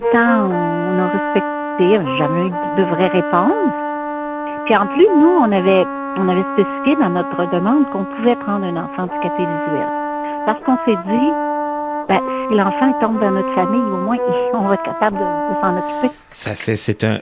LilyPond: \new Staff \with { instrumentName = "trombone" } { \time 4/4 \tempo 4 = 119 ais8 c'8 d'2. | c'4 d'2.~ | d'4. cis'8 d'4 cis'4~ | cis'1~ |
cis'2 d'2~ | d'4 e'4 d'2 | c'4 d'4 c'2 | b4 e'4 d'2 | }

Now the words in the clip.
temps, on, a respecté, jamais eu de vraie réponse. Puis en plus, nous, on avait, on avait spécifié dans notre demande qu'on pouvait prendre un enfant handicapé visuel. Parce qu'on s'est dit, ben, si l'enfant tombe dans notre famille, au moins, on va être capable de, de s'en occuper. Ça, c'est, c'est un-